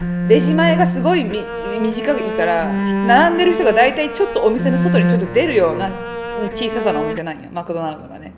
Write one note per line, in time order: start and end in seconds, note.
0.00 1.29 F3
1.33 1.93 A#3
1.93 2.58 A3
2.60 3.25 G3
3.26 3.91 A3
3.91 4.57 A#3
4.57 5.23 F3
5.23 5.87 A#2
5.87 6.51 A#3
6.51 7.17 A3